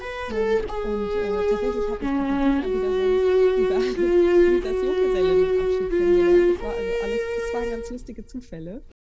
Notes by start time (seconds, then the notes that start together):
0.00 B4
0.31 A4
0.68 G#4
2.00 C#4
2.63 F#4
3.96 F4
4.62 F#4
5.90 F4
6.60 A#4